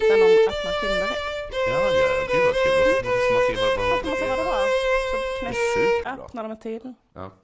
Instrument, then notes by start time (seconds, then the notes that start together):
violin
0.00 A4
0.49 D5
1.51 C5
2.27 B4
2.52 C5
3.03 B4
3.54 C5
3.77 B4
4.04 C5
5.51 A#4